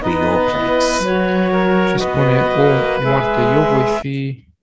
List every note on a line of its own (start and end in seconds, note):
0.00 0.99 B3
0.00 0.50 D#4
0.00 1.52 B4
0.00 1.00 D#5
0.52 1.02 E4
0.99 1.99 F#3
0.99 3.00 F#4
0.99 1.99 C#5
1.52 1.99 A#4
1.99 2.51 B3
1.99 3.99 B4
1.99 2.99 D#5
2.51 3.01 A#3
3.00 4.02 G#3
3.00 4.00 G#4
3.00 4.02 E5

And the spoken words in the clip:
be your plagues. Și spune, o moarte, eu voi fi...